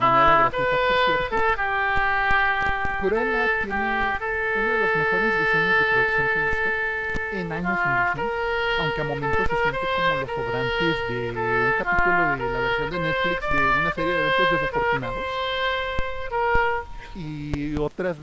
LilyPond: \new Staff \with { instrumentName = "oboe" } { \time 4/4 \tempo 4 = 114 e'4 b'4. a'8 g'4~ | g'2 a'4 g'4 | a'1~ | a'2~ a'8 f'4 ais'8~ |
ais'4. a'8 ais'8 c''4 ais'8~ | ais'4. a'4 f'4 ais'8~ | ais'8 c''4 d''4 c''4. | ais'8 c''2~ c''8 ais'4 | }